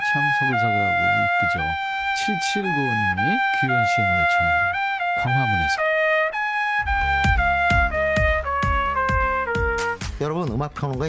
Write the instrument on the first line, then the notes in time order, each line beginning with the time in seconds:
trumpet
0.00 G#5
0.52 F5
1.57 G5
2.63 G#5
3.17 G5
3.68 F5
4.73 G5
4.99 F5
5.27 G5
5.77 D#5
6.32 G#5
6.86 G5
7.37 F5
7.90 D#5
8.44 C#5
8.95 C5
9.46 A#4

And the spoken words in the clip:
참 서글서글하고 이쁘죠. 7795님이 규현 씨의 노래 청했네요. 광화문에서. 여러분, 음악평론가